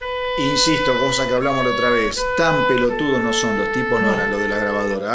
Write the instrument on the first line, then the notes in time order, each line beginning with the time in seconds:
oboe
0.01 B4
1.41 C#5
2.16 B4
2.89 A4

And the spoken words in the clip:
insisto, cosa que hablamos la otra vez, tan pelotudos no son los tipos, no, No. eran los de la grabadora.